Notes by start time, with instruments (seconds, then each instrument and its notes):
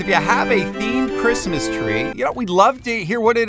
0.00 cello G3, viola D4, violin B4 G5
0.73 viola C4, cello C4, violin G4 E5
1.09 cello B3, viola D4, violin A5
1.42 cello A3, viola E4, violin C5 G5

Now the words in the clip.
If you have a themed Christmas tree, you know, we'd love to hear what it